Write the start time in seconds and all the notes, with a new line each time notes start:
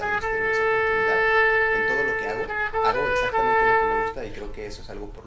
0.00 G#4
0.21 A4
2.48 G#4
2.73 A4
2.93 B4
3.32 A4